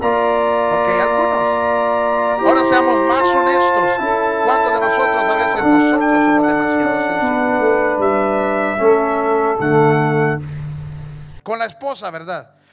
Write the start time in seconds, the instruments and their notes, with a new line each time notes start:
0.00 tuba A#3, trombone F4, saxophone D5, trumpet A#5
2.37 tuba E4, trombone G4, saxophone C5
3.18 trombone F4, tuba F4, trumpet A5
3.98 tuba C#4, trombone E4, saxophone A4
4.80 trumpet G5
5.57 trombone D4, tuba D4, trumpet F#5
6.00 trumpet G5
6.42 trumpet F#5
6.81 tuba C#4
7.20 tuba B3, saxophone B4
7.59 tuba A3
7.98 tuba G3, trumpet E5
8.77 tuba A3, trombone C#4, saxophone A4
9.59 tuba D3, trombone A3, trumpet F#5